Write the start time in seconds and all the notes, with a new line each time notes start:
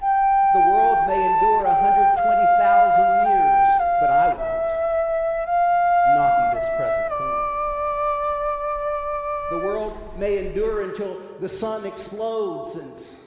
0.00 G5
1.07 A5
1.63 G5
2.16 F5
3.24 G5
3.79 F5
4.36 E5
5.45 F5
6.54 E5
7.09 D5